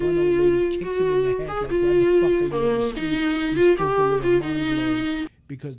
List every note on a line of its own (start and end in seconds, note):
0.00 0.83 F4
0.83 1.46 F#4
1.47 1.68 G#4
1.69 2.51 F4
2.51 2.93 A#3
2.96 3.55 D#4
3.55 3.76 F4
3.77 4.19 G4
4.23 4.41 F4
4.41 5.25 D#4